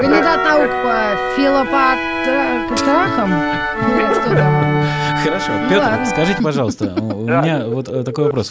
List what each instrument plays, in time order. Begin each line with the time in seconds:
0.00 double bass F#3, saxophone F#4, trumpet A#4, oboe E5
0.53 double bass B3, trumpet B4, oboe D#5
1.62 double bass E4, saxophone E4, oboe G#5
2.68 double bass C#4, trumpet A4, oboe E5
3.24 saxophone D4, double bass D4, oboe F#5
3.74 double bass A3, saxophone C#4, oboe E5
4.26 double bass D3, saxophone D4, oboe F#5
5.37 double bass D4
5.90 double bass B3, trumpet B4, oboe G5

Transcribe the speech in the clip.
Кандидат наук по филопат трахом? Или кто там они? Хорошо. Ну, Петр, скажите, пожалуйста, у меня вот э, такой вопрос.